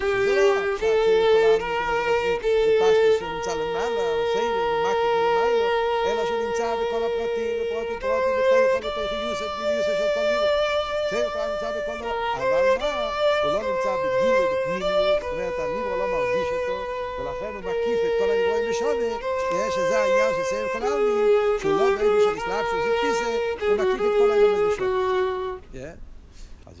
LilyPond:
\new Staff \with { instrumentName = "violin" } { \time 4/4 \tempo 4 = 75 g'4 a'4 ais'4 a'4 | ais'1~ | ais'2 c''4 d''4~ | d''2. ais'8 c''8 |
d''4 c''4. d''8 b'4~ | b'2 ais'2 | c''2 gis'4 g'8 gis'8 | ais'4. gis'16 fis'16 gis'4 fis'4 | }